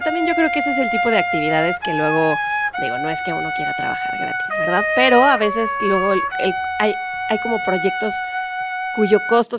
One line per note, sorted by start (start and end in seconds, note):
0.00 1.79 F5
1.81 2.70 G#5
2.73 4.49 F#5
4.49 5.39 D#5
5.40 6.30 C#5
6.31 9.42 F#5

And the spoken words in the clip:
también yo creo que ese es el tipo de actividades que luego, digo, no es que uno quiera trabajar gratis, ¿verdad? Pero a veces luego el- el- hay, hay como proyectos cuyo costo